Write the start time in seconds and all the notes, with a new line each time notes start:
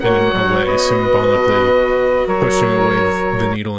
0.00 A#3 F#4 C#5 F#5
0.32 F#3
0.64 B3 D#5
1.00 B4
1.31 B2
2.26 F#3 A#4 C#5